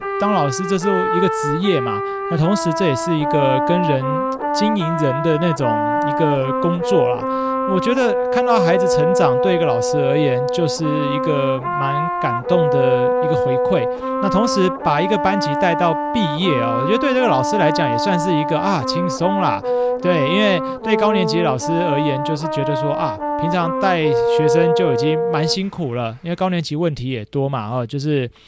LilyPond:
\new Staff \with { instrumentName = "trombone" } { \time 4/4 \tempo 4 = 75 g'4 a'4 g'4 e'4 | d'4 c'8 d'8 e'4 d'4 | c'8 b8 c'4 b2~ | b4. c'4 f'4 b8~ |
b4. c'4 d'4.~ | d'8 c'4 d'2 c'8 | d'8 b8 c'4 a4 d'4 | dis'4 d'8 c'8 ais2 | }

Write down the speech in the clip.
当老师这是一个职业嘛，那同时这也是一个跟人经营人的那种一个工作啦。我觉得看到孩子成长，对一个老师而言，就是一个蛮感动的一个回馈。那同时把一个班级带到毕业啊，我觉得对这个老师来讲也算是一个啊轻松啦。对，因为对高年级老师而言，就是觉得说啊。平常带学生就已经蛮辛苦了，因为高年级问题也多嘛，哦，就是